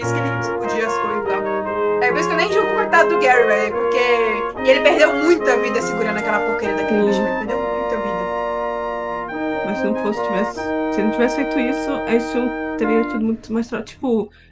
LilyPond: <<
  \new Staff \with { instrumentName = "trumpet" } { \time 4/4 \tempo 4 = 145 ais'4. c''8 cis''4 dis''8 cis''8 | c''4 cis''4 dis''4 c''4 | dis''4 cis''2 dis''4 | f''4 dis''4 f''2 |
g''4 a''4 ais''2~ | ais''2~ ais''8 g''4. | gis''8 ais''4 g''2~ g''8~ | g''2. f''4 | }
  \new Staff \with { instrumentName = "horn" } { \time 4/4 f'2 ais'2 | gis'2 ais'4 gis'4 | c''4 ais'2 gis'4~ | gis'2. ais'4~ |
ais'4 c''4 d''2~ | d''2~ d''8 ais'4 c''8~ | c''8 d''4 ais'2~ ais'8~ | ais'1 | }
  \new Staff \with { instrumentName = "trombone" } { \time 4/4 cis'4. dis'8 f'4 dis'4~ | dis'4 f'4 dis'4. f'8 | fis'4 f'2 dis'4 | cis'4 c'2 d'4 |
dis'2 f'2~ | f'2~ f'8 dis'4.~ | dis'8 f'4 dis'2~ dis'8~ | dis'2. f'4 | }
  \new Staff \with { instrumentName = "tuba" } { \time 4/4 ais,4 ais4. gis8 g4 | gis4 f4 g4 gis4 | a4 ais2 c'4 | cis'4 gis4 f4 ais4 |
dis'8 d'8 c'4 ais2~ | ais2~ ais8 dis'8 cis'8 c'8~ | c'8 ais4 dis'2~ dis'8~ | dis'2. d'4 | }
>>